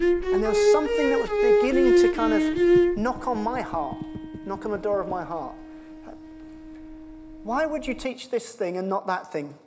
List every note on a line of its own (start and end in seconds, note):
0.00 0.21 F4
0.22 0.43 F#4
0.44 0.85 G#4
0.85 1.27 A#4
1.27 1.69 G#4
1.72 2.14 F4
2.15 2.55 D#4
2.55 2.97 F4
2.97 8.05 D#4